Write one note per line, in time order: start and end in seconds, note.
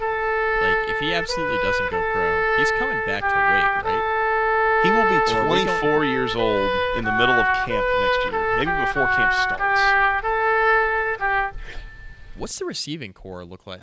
0.00 1.28 A4
1.28 1.91 B4
1.91 3.19 A4
3.20 3.84 G4
3.84 6.37 A4
6.37 7.01 B4
7.03 7.67 F#4
7.69 8.31 B4
8.31 8.63 A4
8.65 8.94 G4
8.94 9.57 F#4
9.58 10.22 G4
10.22 11.18 A4
11.19 11.51 G4